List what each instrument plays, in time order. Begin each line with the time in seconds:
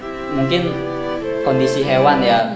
0.00 cello C4, viola E4, violin G4 E5
0.62 cello B3, violin D5
1.20 cello A3, violin A4 C5
1.80 cello G3, violin B4 D5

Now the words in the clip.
mungkin kondisi hewan ya.